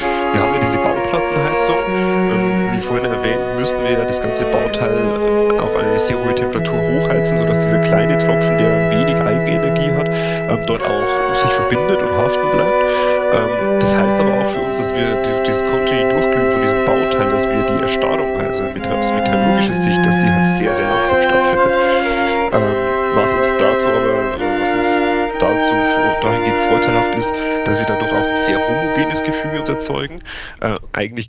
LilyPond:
<<
  \new Staff \with { instrumentName = "violin" } { \time 4/4 \tempo 4 = 64 cis''2. dis''4~ | dis''2. e''4~ | e''2.~ e''8 fis''8~ | fis''8 d''2. e''8~ |
e''1 | f''4 gis''4 g''4 f''4 | e''2 f''4 g''4 | f''4 g''2. | }
  \new Staff \with { instrumentName = "flute" } { \time 4/4 gis'4 ais'2 b'4~ | b'1~ | b'2.~ b'8 cis''8~ | cis''8 b'2. c''8~ |
c''1~ | c''2 cis''8 c''4 ais'8 | c''2 ais'2~ | ais'1 | }
  \new Staff \with { instrumentName = "horn" } { \time 4/4 f'2 fis'2~ | fis'4 gis'4 a'8 fis'8 gis'4~ | gis'2.~ gis'8 fis'8~ | fis'2~ fis'8 g'4.~ |
g'1 | c'4 f'2. | g'2 f'4 dis'4 | f'4 dis'2. | }
  \new Staff \with { instrumentName = "cello" } { \time 4/4 cis'4 ais4 fis4 b4~ | b8 a8 gis4 b4 e4~ | e2.~ e8 ais8~ | ais8 b2 g4 c'8~ |
c'1 | gis8 g8 f4 ais8 c'8 cis'4 | c'2 d'4 dis'4 | d'4 dis'2. | }
>>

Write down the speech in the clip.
wir haben ja diese Bauplattenheizung. Ähm, wie vorhin erwähnt, müssen wir ja das ganze Bauteil äh, auf eine sehr hohe Temperatur hochheizen, sodass dieser kleine Tropfen, der wenig Eigenenergie hat, ähm, dort auch sich verbindet und haften bleibt. Das heißt aber auch für uns, dass wir dieses kontinuierliche Durchglühen von diesem Bauteil, dass wir die Erstarrung, also aus metallurgischer Sicht, dass die halt sehr, sehr langsam stattfindet. Was uns dazu aber, was uns dazu dahingehend vorteilhaft vorteilhaft ist, dass wir dadurch auch ein sehr homogenes Gefüge uns erzeugen, äh, eigentlich